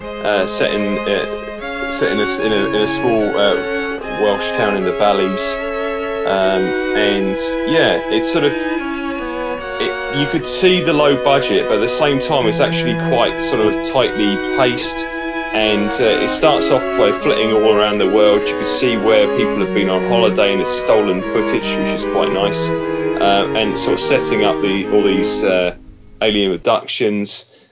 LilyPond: <<
  \new Staff \with { instrumentName = "violin" } { \time 4/4 \tempo 4 = 75 dis''2 f''8 fis''8 gis''4 | fis''4 gis''4 e''2 | fis''4 gis''2. | fis''4 dis''2~ dis''8 gis''8~ |
gis''4. fis''4 gis''4 fis''8~ | fis''8 e''4 dis''4 cis''4.~ | cis''4. dis''4 cis''8 dis''8 b'8~ | b'4 ais'2 gis'4 | }
  \new Staff \with { instrumentName = "violin" } { \time 4/4 c''2 cis''2~ | cis''4 dis''4 cis''2 | b'2. cis''4~ | cis''4 b'2.~ |
b'2.~ b'8 cis''8 | dis''8 gis'8 cis''4 c''8 gis'4 fis'8 | gis'8 ais'4 b'4 ais'4 g'8 | gis'4. g'16 f'16 g'4 dis'4 | }
  \new Staff \with { instrumentName = "viola" } { \time 4/4 gis'2~ gis'8 fis'8 e'4 | a'4 gis'2 a'4 | fis'4 e'2. | fis'2.~ fis'8 e'8~ |
e'4. fis'4 e'4. | dis'8 e'8 fis'8 gis'4 e'8 dis'8 cis'8~ | cis'8 fis'2 e'8 dis'4 | e'4. cis'8 ais8 dis'16 cis'16 c'4 | }
  \new Staff \with { instrumentName = "cello" } { \time 4/4 gis2 cis'4 cis4 | cis'4 c'4 cis'2 | dis'4 e'4. dis'8 cis'8 b8 | ais4 b2~ b8 e8~ |
e8 e'4 dis'4 e'4 ais8 | c'8 cis'4 gis4 cis'8 b8 ais8 | gis8 fis4 b8 ais8 gis8 g8 gis8 | e8 dis8 cis8 ais,8 dis4 gis,4 | }
>>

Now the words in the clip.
uh, set in set in a, in a in a small Welsh town in the valleys, um, and yeah, it's sort of. It, you could see the low budget, but at the same time, it's actually quite sort of tightly paced and uh, it starts off by flitting all around the world. You can see where people have been on holiday and it's stolen footage, which is quite nice, uh, and sort of setting up the all these uh, alien abductions,